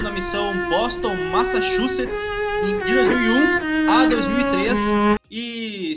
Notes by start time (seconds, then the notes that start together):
0.00 F4
1.03 F#4
2.07 G#4
2.80 F#4
3.12 F4
3.60 D#4
4.13 C#4
4.68 G#3